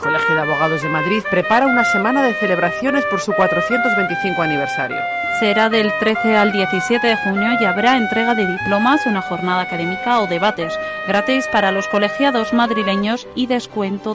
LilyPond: \new Staff \with { instrumentName = "trumpet" } { \time 4/4 \tempo 4 = 147 ais'4 d''4 c''4 d''8 dis''8 | f''4 dis''2 d''4 | dis''4 f''4 g''2 | f''2 dis''4 f''4 |
fis''4 gis''4 f''4 fis''4~ | fis''4 gis''4. fis''4.~ | fis''2 dis''2~ | dis''2. cis''4 | }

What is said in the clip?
Colegio de Abogados de Madrid prepara una semana de celebraciones por su 425 aniversario. Será del 13 al 17 de junio y habrá entrega de diplomas, una jornada académica o debates, gratis para los colegiados madrileños y descuento